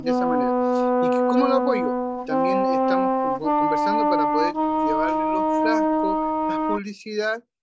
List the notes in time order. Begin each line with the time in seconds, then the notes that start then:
0.00 B3
2.26 C4
3.41 D4
4.52 D#4